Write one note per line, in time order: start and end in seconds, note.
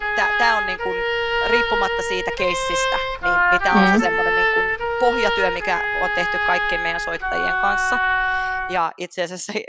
0.00 0.78 G#4
0.78 2.37 A#4
2.37 3.17 C5
3.22 3.59 F4
3.59 3.98 G4
3.98 4.78 A4
4.79 5.59 A#4
5.59 7.19 G#4
7.20 8.80 F#4